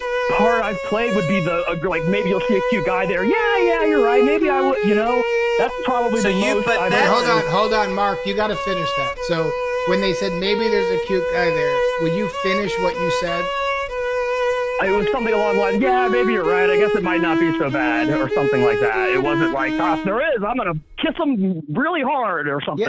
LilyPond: \new Staff \with { instrumentName = "violin" } { \time 4/4 \tempo 4 = 95 b'4 cis''2 b'4~ | b'4 ais'4 gis'4 fis'8 gis'8 | ais'4 b'2.~ | b'4. cis''4 b'4.~ |
b'8 ais'4 b'2 cis''8 | ais'8 b'8 cis''4 b'4. ais'16 gis'16 | ais'4 fis'4 gis'4 e'4 | dis'4 gis'4 fis'8 e'8 dis'4 | }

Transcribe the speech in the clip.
part I've played would be the uh, like maybe you'll see a cute guy there. Yeah, yeah, you're right. Maybe I would. You know, that's probably So the you- most. but I've that's- Hold on, hold on, Mark. You got to finish that. So when they said maybe there's a cute guy there, would you finish what you said? It was something along the lines. Yeah, maybe you're right. I guess it might not be so bad, or something like that. It wasn't like, oh, if there is, I'm gonna kiss him really hard, or something.